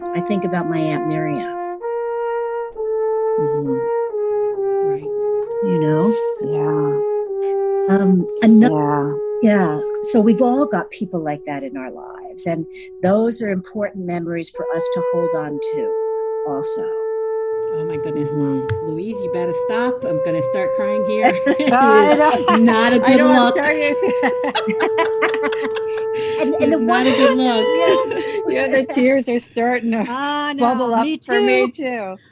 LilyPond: \new Staff \with { instrumentName = "horn" } { \time 4/4 \tempo 4 = 66 f'2 ais'4 a'4 | ais'8 gis'8 g'8 gis'8 ais'4 gis'4 | g'4 gis'2. | fis'1 |
b'4 a'2.~ | a'4 b'4 c''2 | b'4 c''4 b'4 a'4~ | a'1 | }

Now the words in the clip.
I think about my Aunt Miriam. Mm-hmm. Right. You know? Yeah. Um, another, yeah. Yeah. So we've all got people like that in our lives. And those are important memories for us to hold on to also. Oh my goodness. Mm-hmm. Louise, you better stop. I'm going to start crying here. not a good look. and, and the not one, a good look. yeah, the tears are starting to oh, no, bubble up me for me too.